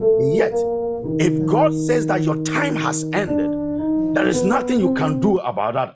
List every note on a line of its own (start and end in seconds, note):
0.00 0.51 A3
0.51 1.03 A#3
1.05 3.26 D#3
3.27 3.78 D4
3.78 4.31 D#4
4.33 4.81 B3
4.81 5.33 C4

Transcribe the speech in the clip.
yet, if Mm. God says that your time has ended, there Mm. is nothing you can do about that.